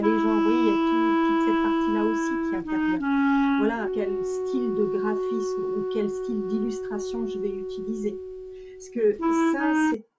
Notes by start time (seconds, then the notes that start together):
0.00 E4
2.64 D#4
2.98 C#4
3.72 F#4
9.19 E4
9.56 D#4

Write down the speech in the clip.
les gens? Vous voyez, il y a toute cette partie-là aussi qui intervient. Voilà, quel style de graphisme ou quel style d'illustration je vais utiliser. Parce que ça, c'est